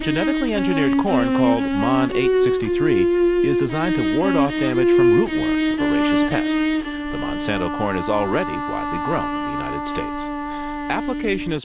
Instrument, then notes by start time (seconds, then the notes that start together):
viola
0.00 D#4
0.52 C#4
1.07 C4
1.56 C#4
2.09 F#4
2.65 F4
3.69 D#4
4.20 C#4
4.48 D#4
4.73 F4
5.26 D#4
5.78 D4
6.29 D#4
6.83 D4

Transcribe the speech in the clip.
genetically engineered corn called MON 863 is designed to ward off damage from rootworm, a voracious pest. The Monsanto corn is already widely grown in the United States. Application has